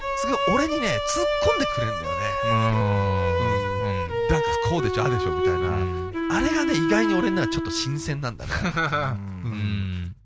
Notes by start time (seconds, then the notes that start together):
0.00 C#5
0.68 D5
2.03 C#5
2.73 B4
4.08 A#4
4.76 F#4
6.12 E4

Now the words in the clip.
すごい俺にね、突っ込んでくれんだよね。もう、うんうん。なんかこうでしょ、ああでしょ、みたいな。うんあれがね、意外に俺の中でちょっと新鮮なんだね。うんうん。